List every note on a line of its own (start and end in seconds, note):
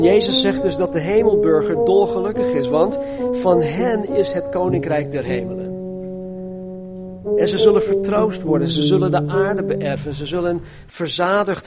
0.00 0.27 A#3
0.27 0.55 C4
0.55 1.13 C#4
1.18 1.74 G#3
1.74 2.32 A#3
2.35 2.88 B3
2.88 3.17 C#4
3.17 3.47 B3
3.51 3.76 A#3
3.76 4.05 F#3
4.08 4.67 C#4
4.68 5.25 C#3
5.25 7.25 F#3
7.25 7.54 G#3
7.58 7.86 A3
7.86 8.15 G3
8.16 8.44 F#3
8.44 8.73 E3
8.73 9.31 D3
9.31 9.89 G3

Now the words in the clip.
Jezus zegt dus dat de hemelburger dolgelukkig is, want van hen is het koninkrijk der hemelen. En ze zullen vertroost worden, ze zullen de aarde beërven, ze zullen verzadigd